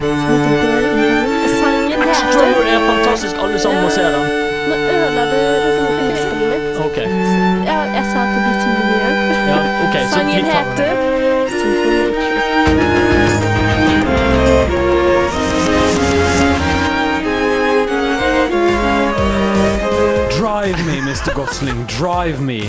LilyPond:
<<
  \new Staff \with { instrumentName = "violin" } { \time 4/4 \tempo 4 = 94 fis''4. g''8 a''4 g''4~ | g''4 fis''2.~ | fis''2. a''4 | g''1~ |
g''2 ais''4 g''4 | gis''4 g''4 f''8 dis''8 cis''4 | dis''4 f''4 g''4 gis''4 | fis''4 f''4 dis''2 | }
  \new Staff \with { instrumentName = "violin" } { \time 4/4 a'2. b'4 | cis''4 a'2.~ | a'1 | b'1~ |
b'4 c''4 ais'2~ | ais'2 c''4 ais'4~ | ais'8 gis'4. ais'4 gis'4~ | gis'8 c''8 cis''2 c''4 | }
  \new Staff \with { instrumentName = "viola" } { \time 4/4 d'2 e'4 d'4 | e'4 d'2.~ | d'1~ | d'1~ |
d'4 dis'4 f'4 dis'4 | f'4 dis'4 c'4 f'4 | dis'4 cis'4 dis'2 | cis'8 dis'8 f'8 cis'8 ais'4 gis'4 | }
  \new Staff \with { instrumentName = "cello" } { \time 4/4 d4 d'4 cis'4 b4 | a4 d'2 d4~ | d2. fis4 | g1~ |
g4 c'4 d'4 dis'4 | d'4 dis'4 a4 ais4 | c'4 cis'2 c'4 | ais4 gis4 g4 gis4 | }
>>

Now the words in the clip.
som heter Bear in Heaven, og sangen heter X-Drummer er fantastisk, alle sammen må se den. Nå ødela du liksom ordspillet mitt. Okay. Så, ja, jeg sa at de synger mye. Ja, ok, så vi Sangen tar heter. Sinful Nature. Drive me, Mr Gosling, drive me.